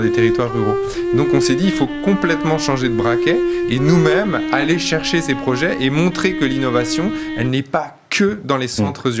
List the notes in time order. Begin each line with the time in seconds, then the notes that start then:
0.00 F4
0.46 G4
0.94 F4
1.63 D#4
1.86 D4
2.80 F4
3.74 F#4
4.23 D#4
4.70 C#4
6.10 D#4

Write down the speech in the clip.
des territoires ruraux. Donc on s'est dit il faut complètement changer de braquet et nous-mêmes aller chercher ces projets et montrer que l'innovation, elle n'est pas que dans les centres mm.